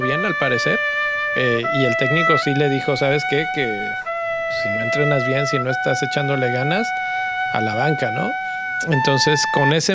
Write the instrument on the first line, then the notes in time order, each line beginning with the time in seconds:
trumpet
0.00 D5
1.63 E5
2.42 F#5
4.05 E5
5.68 F#5
8.91 A5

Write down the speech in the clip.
bien, al parecer. Eh, y el técnico sí le dijo, ¿sabes qué? Que si no entrenas bien, si no estás echándole ganas, a la banca, ¿no? Entonces, con ese